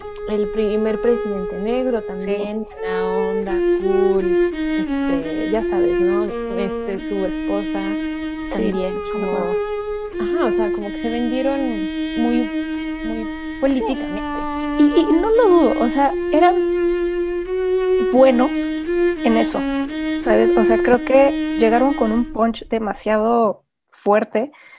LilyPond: \new Staff \with { instrumentName = "viola" } { \time 4/4 \tempo 4 = 86 gis'1 | a'4 f'8 fis'8 f'8 dis'8 cis'8 dis'8 | f'4 ais4 dis'2~ | dis'8 gis'2 f'4 dis'8~ |
dis'1 | d'2 dis'4 f'4~ | f'4 fis'4 dis'4 f'8 dis'8 | cis'8 dis'8 f'4 dis'2 | }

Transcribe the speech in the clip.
el primer presidente negro también, buena onda, cool, este, ya sabes, ¿no? Este, su esposa también, como, ajá, o sea, como que se vendieron muy, muy políticamente. Y, y, no lo dudo, o sea, eran buenos en eso, ¿sabes? O sea, creo que llegaron con un punch demasiado fuerte